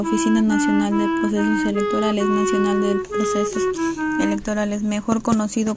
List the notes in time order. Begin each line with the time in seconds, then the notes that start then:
0.00 E4
0.45 D4
0.87 E4
1.33 D#4
1.71 G#4
2.16 F#4
3.09 G#4
3.51 F#4
3.74 E4
3.93 D#4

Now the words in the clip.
Oficina Nacional de Procesos Electorales Nacional de Procesos Electorales, mejor conocido